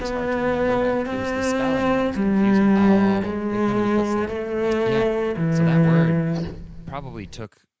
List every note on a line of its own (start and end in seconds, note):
0.00 1.06 B3
1.06 2.13 C4
2.14 3.21 G3
3.22 4.28 G#3
4.28 5.35 A3
5.36 6.43 E3